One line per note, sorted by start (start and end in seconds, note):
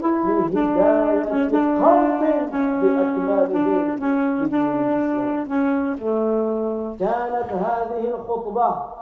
0.00 0.50 E4
0.52 1.26 D4
1.27 1.50 C#4
1.50 2.49 D4
2.49 3.48 C#4
3.50 3.98 D4
3.98 4.47 C#4
4.48 5.46 D4
5.46 5.96 C#4
5.98 6.97 A3